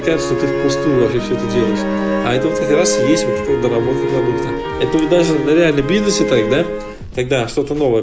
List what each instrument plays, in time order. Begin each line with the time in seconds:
0.00 cello C#3, viola F4, violin G#4 C#5
1.15 cello G3, viola D#4, violin A#4 D#5
1.75 violin C#5
2.31 cello G#3, violin G#4 C5
3.46 cello C#3, viola F4, violin A#4
4.61 cello D#3, viola D#4, violin G4
5.77 cello G#3, violin G#4 C5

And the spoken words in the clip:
кажется, что ты впустую вообще все это делаешь. А это вот как раз и есть вот эта вот доработка продукта. Это вот даже на реальном бизнесе так, да? Когда что-то новое